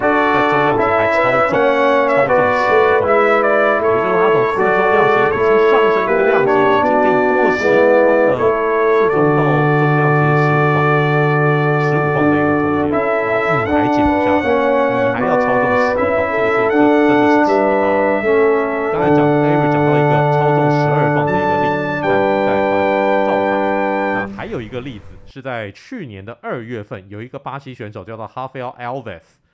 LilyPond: <<
  \new Staff \with { instrumentName = "trumpet" } { \time 4/4 \tempo 4 = 79 d''4 e''4 fis''8. e''16 d''4 | e''8 d''8 cis''4 d''4 cis''4 | b'8 cis''8 d''2 cis''4 | d''1~ |
d''4 e''4 fis''2 | d''4 e''4 fis''4 e''4~ | e''4 fis''2. | a''4 g''2. | }
  \new Staff \with { instrumentName = "horn" } { \time 4/4 a'4. b'8 cis''4 b'4~ | b'4 a'2. | g'4 fis'4 e'4 a'4~ | a'1~ |
a'2~ a'8 b'8 cis''4 | b'4. a'4. b'4 | a'1~ | a'4 b'2. | }
  \new Staff \with { instrumentName = "trombone" } { \time 4/4 fis'4 e'4 cis'4 fis'4 | e'2 fis'4 e'4~ | e'8 d'4. b4 e'4 | fis'1~ |
fis'4 e'4 d'4 cis'4 | fis'4 e'4 d'2 | cis'4 d'2.~ | d'1 | }
  \new Staff \with { instrumentName = "tuba" } { \time 4/4 d'4 cis'4 ais4 b8 a8 | gis4 a4 fis8 gis8 a4 | ais4 b4 gis4 a4 | d1 |
d'4 cis'4 d'4 ais4 | b4 cis'4 d'4 g4 | a4 d2. | fis4 g2. | }
>>